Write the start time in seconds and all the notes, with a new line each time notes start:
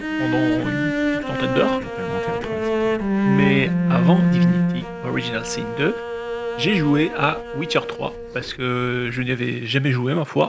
0.00 D#4
0.62 D4
1.22 C4
1.82 A#3
2.43 A3
2.99 G3
3.64 F3
4.80 A#3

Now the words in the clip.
pendant une petite centaine d'heures. Il est tellement théâtral, cet homme. Mais avant Divinity Original Sin 2, j'ai joué à Witcher 3, parce que je n'y avais jamais joué, ma foi.